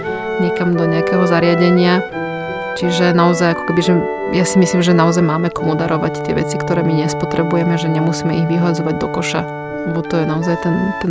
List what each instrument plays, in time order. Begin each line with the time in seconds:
0.00 tuba F#3, trombone A3, horn A4, trumpet F#5
0.72 tuba G3, trombone B3, horn G4, trumpet D5
1.42 trumpet E5
1.74 tuba F#3, horn A4, trumpet F#5
2.10 tuba E3, trombone E4, horn B4, trumpet G5
2.47 tuba F#3
2.78 tuba B3, trombone D4, trumpet F#5
3.13 trombone C#4, trumpet E5
3.46 trombone D4, horn F#4, trumpet D5
3.82 tuba A3, trumpet E5
4.17 tuba G3, horn B4
4.86 tuba A3, trombone C#4, horn A4
5.54 tuba D3, trombone D4, trumpet F#5
9.70 tuba D4
10.03 trumpet G5
10.37 tuba C#4, trombone E4, trumpet A5